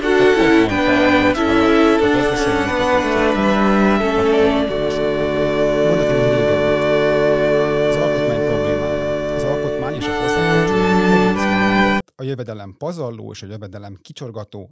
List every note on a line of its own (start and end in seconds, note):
0.00 0.33 D4
0.00 0.36 F#4
0.00 0.69 A4
0.00 0.68 F#5
0.34 0.68 C#4
0.34 0.69 E4
0.68 1.36 B3
0.68 1.35 D4
0.68 1.35 B4
0.68 1.33 G5
1.33 1.99 C#4
1.33 2.03 E4
1.33 2.66 A4
1.33 2.00 E5
1.99 2.32 D4
1.99 4.01 D4
1.99 3.34 F#5
2.37 2.69 C#4
2.66 3.02 B3
2.66 3.98 B4
3.03 3.34 A3
3.34 4.01 G3
3.34 4.32 E5
3.98 4.68 A3
3.98 4.67 C#4
3.98 4.64 A4
4.32 9.98 D5
4.68 10.35 D3
4.68 9.99 A3
4.68 10.02 F#4
9.99 11.99 D4
9.99 11.34 A4
9.99 10.68 F#5
10.36 10.67 E3
10.67 11.33 F#3
10.67 11.36 A5
11.33 12.00 G3
11.33 12.00 B4
11.33 12.00 G5